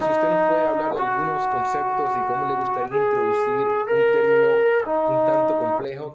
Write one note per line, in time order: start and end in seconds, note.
0.00 0.95 D#4
0.97 2.90 F#4
2.90 3.87 G#4
3.87 4.83 A#4
4.85 5.82 D#4